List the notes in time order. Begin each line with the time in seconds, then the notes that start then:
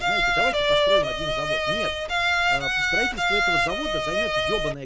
0.00 F5
0.53 D5
1.03 D#5
2.09 F5
2.60 F#5
3.17 F5
3.68 D#5